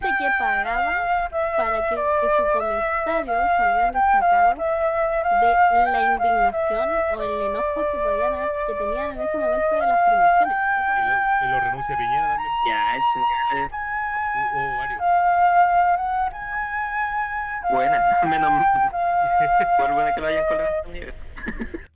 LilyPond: \new Staff \with { instrumentName = "flute" } { \time 4/4 \tempo 4 = 92 g''4 f''4 e''4 d''4 | e''4 f''4 g''8 f''8 e''4 | f''4 g''8 f''8 e''4 d''4~ | d''2 dis''4 f''4 |
g''2 gis''4 ais''4~ | ais''4 gis''2 f''4~ | f''8 fis''8 gis''2 f''4 | g''4 f''2 dis''4 | }